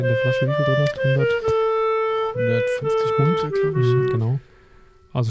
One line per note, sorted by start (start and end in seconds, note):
0.00 0.47 C5
0.47 0.93 D5
0.96 1.18 C5
1.18 1.41 A#4
1.41 2.34 A4
2.34 2.80 B4
2.81 3.49 A4
3.49 3.71 G4
3.71 4.18 F#4